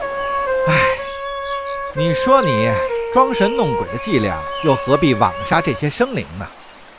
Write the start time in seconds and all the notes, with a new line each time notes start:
0.00 C#5
0.46 C5
0.96 C#5
1.95 C5
2.88 A#4
3.86 C#5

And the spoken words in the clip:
哎，你说你装神弄鬼的伎俩，又何必枉杀这些生灵呢？